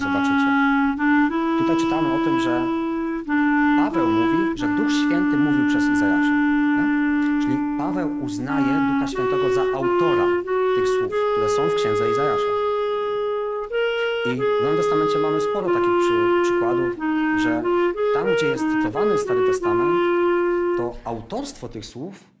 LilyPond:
\new Staff \with { instrumentName = "clarinet" } { \time 4/4 \tempo 4 = 92 cis'4. d'8 e'2~ | e'4 d'4 e'4 d'4~ | d'1~ | d'4 cis'4 fis'4 f'4 |
fis'4 gis'2.~ | gis'4 ais'4 gis'2 | f'2 dis'4 f'8 gis'8 | ais'8 dis'8 gis'8 fis'8 f'2 | }